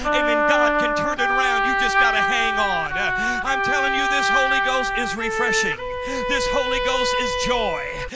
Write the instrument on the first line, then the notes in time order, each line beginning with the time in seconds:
oboe
0.03 D4
1.16 G4
2.89 F#4
3.45 G4
5.17 A4
5.77 B4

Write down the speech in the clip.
Amen. God can turn it around. You just got to hang on. I'm telling you, this Holy Ghost is refreshing. This Holy Ghost is joy.